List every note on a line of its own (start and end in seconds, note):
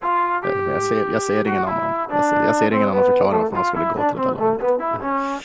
0.02 0.42 F4
0.42 1.46 G4
1.46 1.67 F#4
1.67 2.09 E4
2.09 2.70 D4
2.70 2.91 C4
2.91 3.29 B3
3.29 3.50 A3
3.55 3.75 F4
3.75 3.96 E4
3.96 4.16 D4
4.16 4.37 C4
4.39 4.59 A3
4.60 4.79 B3
4.79 5.00 E4
5.01 5.41 C#4